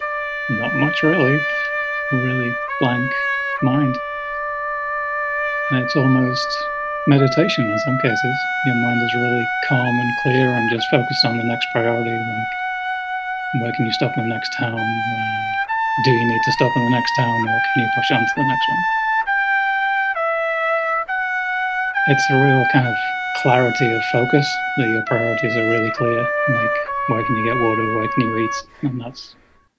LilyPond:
\new Staff \with { instrumentName = "trumpet" } { \time 4/4 \tempo 4 = 67 d''2. cis''4 | d''1 | e''4 fis''2 gis''4 | fis''1~ |
fis''8 g''4 a''4 ais''4 g''8~ | g''8 a''4 g''4 e''4 fis''8~ | fis''8 g''4 fis''2~ fis''8 | e''4 d''4 cis''2 | }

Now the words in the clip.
Not much really. Really blank mind. And it's almost meditation in some cases. Your mind is really calm and clear and just focused on the next priority like where can you stop in the next town? Uh, do you need to stop in the next town or can you push on to the next one? It's a real kind of clarity of focus that your priorities are really clear. Like, where can you get water? Where can you eat? And that's